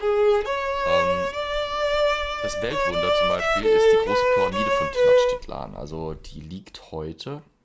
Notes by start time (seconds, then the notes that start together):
0.00 G#4
0.45 C#5
1.33 D5
2.71 C#5
2.92 D5
3.39 E5
3.63 A4
4.06 B4
4.52 C#5
4.94 B4